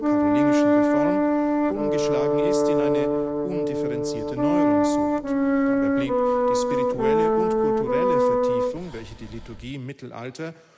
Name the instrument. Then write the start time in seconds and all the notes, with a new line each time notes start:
bassoon
0.00 D4
1.74 D3
4.35 D4
5.22 C#4
6.06 B3
6.97 A3
7.84 B3